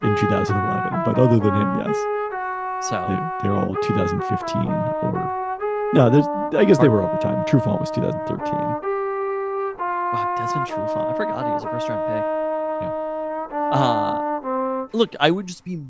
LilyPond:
\new Staff \with { instrumentName = "trombone" } { \time 4/4 \tempo 4 = 129 gis'4 fis'4 e'8 dis'8 cis'4 | gis'4 fis'2. | gis'4 fis'8 e'8 dis'4 fis'4 | gis'4 d'4 dis'2~ |
dis'2 d'4 g'4~ | g'4 f'2 dis'4~ | dis'8 d'8 dis'2.~ | dis'4 d'2 c'4 | }